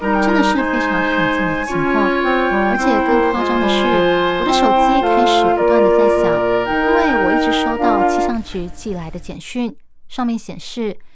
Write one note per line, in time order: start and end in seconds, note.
0.00 0.56 G3
0.00 1.67 D#4
0.00 0.56 A#4
0.00 0.14 A#5
0.14 0.28 G5
0.28 0.56 A#5
0.56 1.67 G#3
0.56 1.66 C5
0.56 2.23 G#5
1.66 2.23 C#4
1.66 2.78 F4
1.66 2.77 C#5
2.23 2.50 C4
2.23 3.34 G5
2.50 2.76 G3
2.76 3.03 C4
2.76 3.33 E4
2.76 5.55 C5
3.06 3.34 A#3
3.35 3.60 G#3
3.35 4.73 F4
3.35 4.46 G#5
3.60 3.87 G3
3.90 4.44 F3
4.44 5.00 C4
4.44 5.02 G5
4.73 4.99 E4
4.99 5.56 A3
4.99 6.64 F4
4.99 5.56 F5
5.56 6.13 A#3
5.56 8.34 A#4
5.56 6.65 D5
6.13 6.69 A#2
6.64 7.24 D#3
6.64 7.75 D#4
6.64 7.76 G5
7.24 7.77 D#4
7.77 8.32 D4
7.77 8.34 F4
7.77 8.33 F5